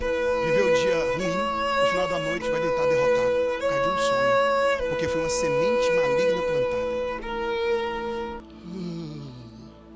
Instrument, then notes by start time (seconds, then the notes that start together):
violin
0.01 B4
1.19 C#5
2.40 B4
3.60 C#5
4.79 B4
7.22 A#4